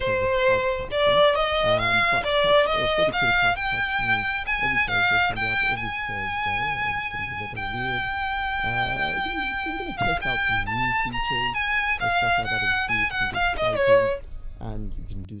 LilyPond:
\new Staff \with { instrumentName = "violin" } { \time 4/4 \tempo 4 = 135 c''2 d''4 dis''4 | f''4 d''4 dis''4 f''4 | g''2 gis''4 f''4 | g''4 gis''2.~ |
gis''4 g''2.~ | g''2~ g''8 f''8 g''4 | a''4 ais''4 gis''4 f''4 | fis''4 gis''8 fis''8 f''8 dis''8 cis''4 | }